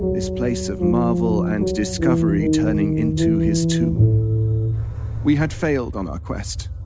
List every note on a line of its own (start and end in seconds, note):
0.00 0.79 F#3
0.79 1.58 F3
1.59 1.98 F#3
1.98 2.38 E3
2.38 3.16 D#3
3.16 3.95 E3
3.97 4.76 A2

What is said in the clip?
this place of marvel and discovery turning into his tomb. We had failed on our quest,